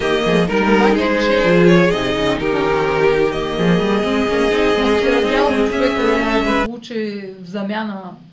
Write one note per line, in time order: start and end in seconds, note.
0.00 0.23 D#3
0.00 0.46 A#3
0.00 0.23 G4
0.00 0.48 D#5
0.25 0.48 F3
0.25 0.47 G#4
0.47 0.95 G3
0.47 1.43 D#4
0.47 0.93 A#4
0.47 0.97 A#4
0.93 1.43 G#3
0.93 2.35 G#4
0.93 1.67 C5
1.43 1.91 F3
1.43 1.91 F4
1.67 1.90 C#5
1.90 2.16 C3
1.90 3.33 D#4
1.90 2.38 D#5
2.16 2.39 C#3
2.39 3.58 D#3
2.39 3.57 G4
2.39 3.32 A#4
3.32 4.03 A#3
3.32 5.70 D#5
3.57 3.79 F3
3.57 6.19 G#4
3.79 4.03 G3
4.03 4.27 G#3
4.03 4.27 C4
4.28 4.51 A#3
4.28 4.50 C#4
4.50 4.75 C4
4.50 4.74 D#4
4.75 4.98 G#3
4.75 4.99 C4
4.98 5.22 A#3
4.98 5.23 C#4
5.22 5.46 C4
5.22 5.46 D#4
5.46 5.70 G#3
5.46 5.69 C4
5.70 6.65 C#4
5.70 5.95 C#4
5.70 6.66 E5
5.96 6.19 B3
6.20 6.41 A3
6.20 6.44 A4
6.41 6.65 G#3
6.41 6.66 B4